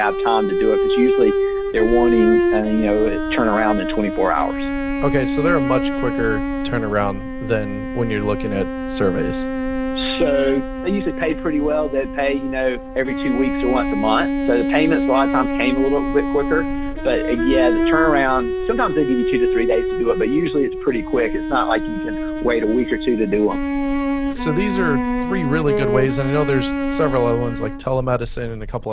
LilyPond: \new Staff \with { instrumentName = "viola" } { \time 4/4 \tempo 4 = 69 g'2 f'4 dis'4~ | dis'4 cis'2. | c'1~ | c'2. cis'4~ |
cis'2.~ cis'8 dis'8 | e'4 fis'2. | dis'2. cis'4 | b4. gis8 cis'2 | }